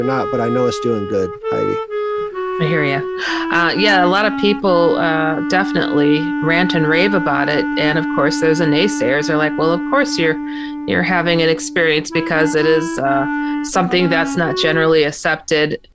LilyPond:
\new Staff \with { instrumentName = "clarinet" } { \time 4/4 \tempo 4 = 129 gis'2. a'4 | gis'4 fis'2 e'4 | d'4 cis'4 d'2~ | d'1~ |
d'1~ | d'1~ | d'2 e'8 d'8 e'4 | d'4. cis'16 b16 cis'4 fis'4 | }